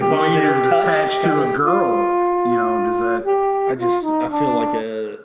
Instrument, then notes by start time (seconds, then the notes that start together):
saxophone
0.00 G4
1.60 F4
3.21 G4
3.76 F4
4.02 D#4
4.29 D4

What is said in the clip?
as long as they is attached to kinda? a girl, you know, does that? I just I feel like a